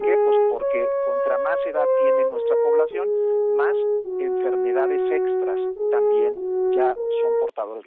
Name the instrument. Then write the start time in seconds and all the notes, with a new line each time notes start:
horn
0.00 G#4
0.58 C#5
1.74 C5
2.32 A#4
2.91 G#4
4.04 F#4
5.76 G#4
6.36 F#4
6.95 A#4